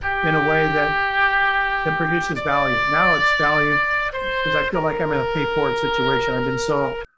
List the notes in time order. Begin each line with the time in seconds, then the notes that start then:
0.02 G4
2.35 D5
4.12 C5
4.73 A#4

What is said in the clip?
in a way that that produces value. Now it's value because I feel like I'm in a pay forward situation. I've been so